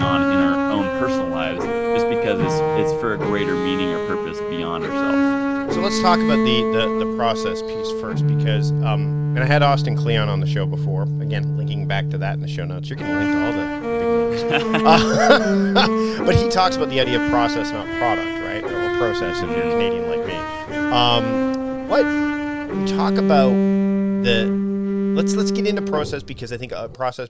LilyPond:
\new Staff \with { instrumentName = "double bass" } { \time 4/4 \tempo 4 = 74 cis'4 c'4 ais4 dis4 | gis2 cis'4 a4~ | a2 d2~ | d1 |
d'4 ais4 a4 g8 a8 | ais8 c'8 d'4 e'4 f'4 | ais4 dis'8 d'8 c'4 d'4 | g1 | }